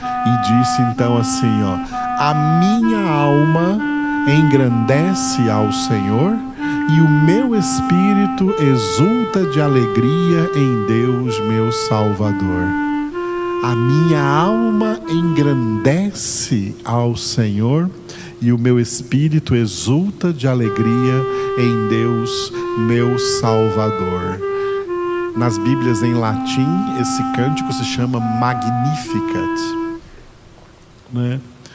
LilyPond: \new Staff \with { instrumentName = "clarinet" } { \time 4/4 \tempo 4 = 64 b4 c'4 b4 e'4 | d'4 c'2 d'4 | c'4 a'4 g'2 | a'4 d'4 f'2 |
e'4 f'2.~ | f'2 g'2 | f'8 g'8 a'4 g'8 f'8 e'4 | c'2 b4 e'4 | }